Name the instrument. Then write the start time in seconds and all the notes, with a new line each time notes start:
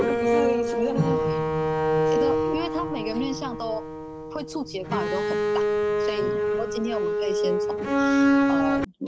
double bass
0.00 A#3
0.97 D#3
4.90 G#3
7.85 C#4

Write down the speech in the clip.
不是这个意思，但是，因为他每个面向都会触及的范围都很大，所以说今天我们可以先从，呃，